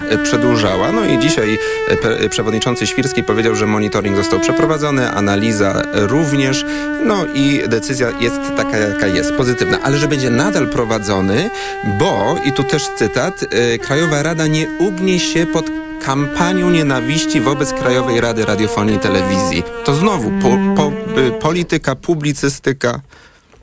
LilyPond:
\new Staff \with { instrumentName = "cello" } { \time 4/4 \tempo 4 = 89 d'4 e'4 a'4 fis'4~ | fis'2 e'4 d'4~ | d'1 | cis'4 d'4 fis'8 e'8 d'4 |
g'1~ | g'8 f'8 dis'2. | d'4 dis'4 c'4 ais4 | c'4 ais4 g4 a4 | }